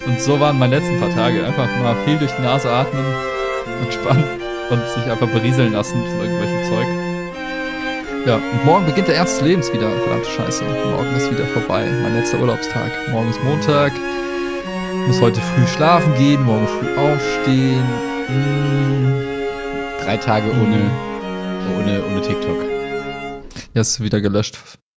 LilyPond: <<
  \new Staff \with { instrumentName = "violin" } { \time 4/4 \tempo 4 = 82 g''4 a''4 g''8 f''4. | e''4 f''4 g''2 | a''2 g''4 f''4~ | f''4 cis''4 dis''4 f''8 fis''8 |
gis''4 fis''4 gis''2 | ais''4 gis''4 dis''4 f''4 | fis''2 f''2~ | f''4 dis''2 f''4 | }
  \new Staff \with { instrumentName = "violin" } { \time 4/4 c''2 b'4 c''4~ | c''2 d''4 c''4~ | c''2. gis'8 ais'8 | c''4 ais'4. gis'4. |
ais'2 b'4 cis''4~ | cis''4 c''4. ais'8 gis'4 | ais'4 gis'2. | ais'2 gis'2 | }
  \new Staff \with { instrumentName = "viola" } { \time 4/4 e'4 f'8 e'8 d'4 a'4 | g'4 f'2 e'4 | f'2 dis'4 cis'4 | c'4 f'4 dis'4 cis'8 dis'8 |
f'4 dis'2 f'4 | fis'4 gis'4. fis'8 f'8 dis'8 | cis'4 dis'4 cis'2~ | cis'2 c'4 gis4 | }
  \new Staff \with { instrumentName = "cello" } { \time 4/4 c'4 f4 g4 a8 b8 | c'8 ais8 a4 ais4 c'4 | f2 c'4 cis'4 | a4 ais4 c'4 cis'4 |
d'4 dis'4 gis4 cis'4 | fis4 f8 fis8 gis4 cis'8 c'8 | ais4 c'4 cis'4. c'8 | ais8 gis8 fis4 gis4 cis4 | }
>>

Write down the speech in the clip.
Und so waren meine letzten paar Tage. Einfach mal viel durch die Nase atmen, Mhm. entspannen und sich einfach berieseln lassen von irgendwelchem Zeug. Ja, und morgen beginnt der Ernst des Lebens wieder. Verdammte Scheiße. Morgen ist wieder vorbei. Mein letzter Urlaubstag. Morgen ist Mhm. Montag. Ich muss heute früh schlafen gehen, morgen früh aufstehen. Mm. Drei Tage ohne, Mm. ohne, ohne TikTok. Ja, ist wieder gelöscht.